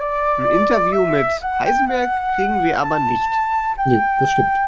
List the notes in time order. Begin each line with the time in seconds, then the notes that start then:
0.00 D5
0.92 E5
1.41 F#5
1.64 G5
1.87 F#5
2.82 A5
3.77 G5